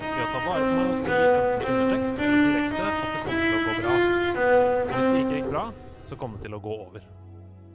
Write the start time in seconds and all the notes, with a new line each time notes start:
0.00 D#4
0.51 C4
1.07 B3
1.62 C4
2.18 D4
2.71 D#4
3.27 E4
3.81 F4
4.34 B3
4.90 C4